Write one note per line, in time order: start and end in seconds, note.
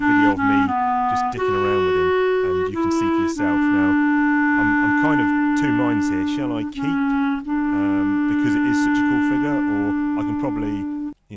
0.00 0.34 D4
0.35 0.66 C#4
0.66 1.34 B3
1.35 2.70 F#4
2.72 3.35 E4
3.35 6.72 D4
6.74 7.41 C#4
7.45 11.13 D4